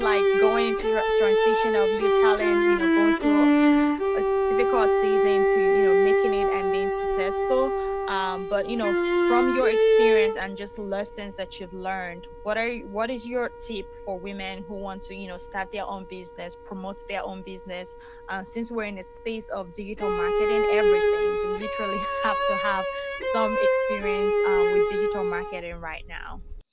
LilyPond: \new Staff \with { instrumentName = "violin" } { \time 4/4 \tempo 4 = 75 g'4 a'4. g'8 f'8 e'8 | d'4 g'2.~ | g'2. f'4 | a'4 ais'2.~ |
ais'1~ | ais'1~ | ais'4 gis'2 cis''4~ | cis''4 c''4 gis'2 | }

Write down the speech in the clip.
like going into transition of you telling you know going through a difficult season to you know making it and being successful. Um, but you know from your experience and just lessons that you've learned what are what is your tip for women who want to you know start their own business promote their own business? Uh, since we're in a space of digital marketing everything you literally have to have some experience uh, with digital marketing right now.